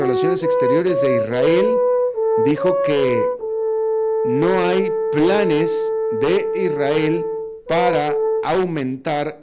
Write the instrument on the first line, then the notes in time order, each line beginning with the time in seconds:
horn
0.00 F#4
0.40 B4
0.85 C#5
1.28 B4
2.14 A4
2.55 C#5
2.95 B4
3.39 A4
7.66 B4
8.04 A4